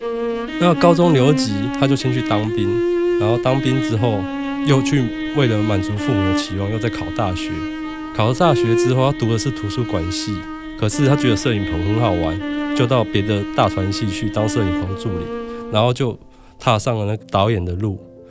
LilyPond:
\new Staff \with { instrumentName = "viola" } { \time 4/4 \tempo 4 = 121 ais4 dis'8 cis'8 c'4 cis'4 | dis'4 f'2 dis'4 | cis'2 dis'2 | d'4 dis'2.~ |
dis'4 f'4 dis'2~ | dis'2 d'4 dis'4~ | dis'4 d'4 dis'2~ | dis'4 d'4 ais2 | }